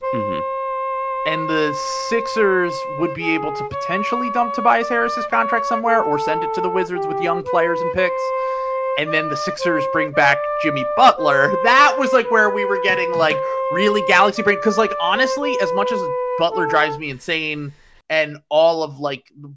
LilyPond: \new Staff \with { instrumentName = "saxophone" } { \time 4/4 \tempo 4 = 113 c''1~ | c''2 gis'4 cis''4~ | cis''4 d''4 cis''4 a'4~ | a'4 g'4 b'4 c''4~ |
c''4 d''4 c''4 d''4~ | d''4 c''2 b'4~ | b'4 c''2 d''4~ | d''8 c''8 b'2 a'4 | }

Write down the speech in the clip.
Mhm. And the Sixers would be able to potentially dump Tobias Harris's contract somewhere or send it to the Wizards with young players and picks. And then the Sixers bring back Jimmy Butler. That was like where we were getting like really galaxy brain. Cause like honestly, as much as Butler drives me insane and all of like